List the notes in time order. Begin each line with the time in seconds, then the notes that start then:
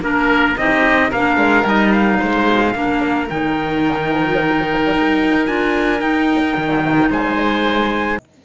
0.00 A#3 D4 A#4
0.56 C4 D#4 G4 D#5
1.10 A#3 D4 A#4 F5
1.36 G#3
1.64 G3 D#4 D#5
1.92 F5
2.18 G#3 C5
2.73 A#3 D4 A#4
3.29 D#3 D#4 G5
4.94 D#4
5.46 D4 F4 G#5
5.99 D#4 G5
6.56 D#3
7.09 G#3 C5 G#5